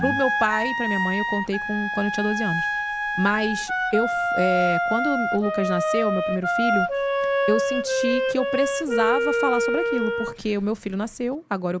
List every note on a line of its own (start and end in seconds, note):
0.00 0.49 G#5
0.49 1.47 A#5
1.51 3.67 G#5
3.67 3.92 F#5
3.92 5.39 F5
5.40 6.38 D#5
6.42 6.89 F5
6.89 7.85 C#5
7.85 8.34 C5
8.35 8.84 C#5
8.87 10.35 A#4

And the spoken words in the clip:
Pro meu pai e pra minha mãe, eu contei com, quando eu tinha 12 anos. Mas eu, é, quando o Lucas nasceu, meu primeiro filho, eu senti que eu precisava falar sobre aquilo, porque o meu filho nasceu, agora eu